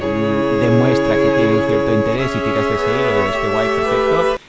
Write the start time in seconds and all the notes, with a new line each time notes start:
0.00 C#3 E4 G#4 C#5
2.18 C#4 G#4 C#5 E5
2.75 B3
3.28 A3 G4
3.85 B4